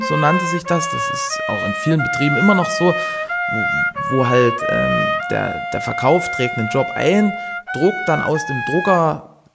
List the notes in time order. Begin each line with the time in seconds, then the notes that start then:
0.00 C5
0.65 C#5
1.29 D#5
1.97 F5
2.61 D#5
3.28 F5
3.95 C#5
4.59 D#5
5.19 F5
7.66 F#5
8.33 G#5